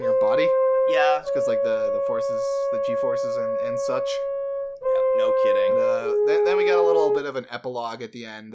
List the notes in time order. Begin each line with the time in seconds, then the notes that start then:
0.00 C5
1.23 C#5
4.82 C5
6.01 G#4